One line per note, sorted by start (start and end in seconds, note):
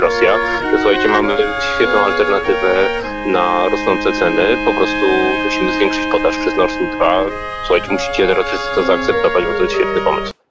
0.00 0.61 A#3
0.00 0.61 F4
0.00 0.92 A#4
0.00 0.61 C#5
0.61 1.21 D#4
0.61 1.22 F#4
0.61 1.22 F#5
0.92 1.22 C5
1.22 1.80 C#4
1.22 2.44 G#4
1.22 3.02 C#5
1.22 2.43 F5
1.80 2.41 B3
2.43 3.03 A#3
2.43 3.02 A#4
2.43 3.02 G5
3.02 7.87 G#3
3.02 7.26 D#4
3.02 7.87 C5
3.02 7.27 G#5
7.28 9.10 G#4
7.28 7.87 D#5
7.87 8.78 C#4
7.87 10.29 C#5
7.87 9.69 F5
8.78 9.08 C4
9.10 9.41 A#3
9.10 10.31 A#4
9.42 9.70 G#3
9.70 10.31 G3
9.70 10.31 D#5